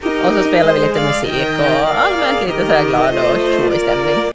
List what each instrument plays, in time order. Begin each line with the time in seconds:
0.01 cello D#4, viola G4, violin A#4 D#5
0.61 cello G#3, viola G#4, violin C5
0.94 violin D5 F5
1.22 cello D#3, viola A#4, violin D#5 G5
1.84 cello A#3, violin D5 F5
2.16 viola G#4
2.47 cello D#3, viola G4, violin A#4 D#5
3.09 cello A3, viola F4, violin C5
3.70 cello A#3, violin A#4 D5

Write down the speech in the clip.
och så spelade vi lite musik och allmänt lite så glad och tjoig stämning.